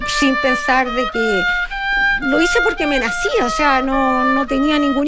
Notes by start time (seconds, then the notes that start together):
0.00 D5
0.84 D#5
1.13 F5
1.69 G5
2.21 F5
2.76 G5
3.04 F5
3.30 D#5
3.91 D5
4.47 D#5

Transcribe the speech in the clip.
sin pensar de que lo hice porque me nacía, o sea, no, no tenía ningún